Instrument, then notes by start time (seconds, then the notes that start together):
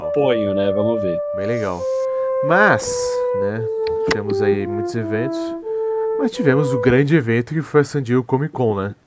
horn
0.00 D5
1.77 C5
2.82 B4
3.54 A4
4.24 G4
4.58 F4
4.93 E4
5.62 A4
6.33 B4